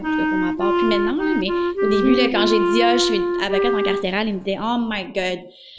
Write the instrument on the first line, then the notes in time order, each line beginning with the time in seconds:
clarinet
0.00 D#4
0.56 F4
1.14 D#4
1.45 F4
1.74 G4
2.31 F4
3.46 G4